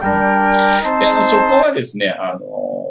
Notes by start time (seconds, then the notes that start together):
0.00 G3 D4 A#4 G5
0.80 C4 D#4 C5 A5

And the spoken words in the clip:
うん。で、あの、そこはですね、あの、